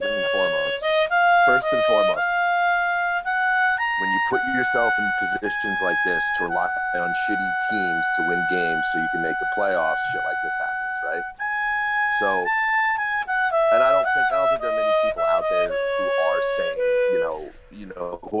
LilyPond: \new Staff \with { instrumentName = "clarinet" } { \time 4/4 \tempo 4 = 111 cis''4. dis''8 f''4 dis''4 | f''2 fis''4 ais''4 | fis''2 gis''2 | fis''1~ |
fis''1~ | fis''4 gis''2 a''4 | gis''8 fis''8 e''4 fis''8 e''8 dis''4 | e''8 dis''8 cis''2 b'4 | }